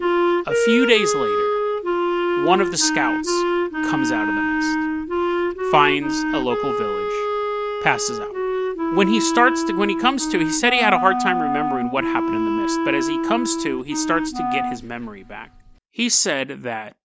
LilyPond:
\new Staff \with { instrumentName = "clarinet" } { \time 4/4 \tempo 4 = 130 f'4 ais'4 gis'2 | f'2 dis'4 f'4 | dis'2. f'4 | fis'4 dis'4 gis'2~ |
gis'2 fis'4 e'4~ | e'2 dis'4 b4~ | b2 e'2~ | e'2 dis'4 b4 | }